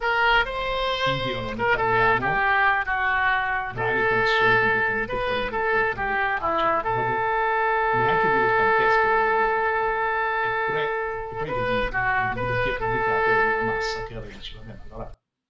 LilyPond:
\new Staff \with { instrumentName = "oboe" } { \time 4/4 \tempo 4 = 136 ais'4 c''2~ c''8 ais'8 | a'4 g'4. fis'4.~ | fis'8 a'2. b'8~ | b'8 a'4 g'4 e'4 a'8~ |
a'1~ | a'1~ | a'2 b'4 fis'4 | b'4 a'2. | }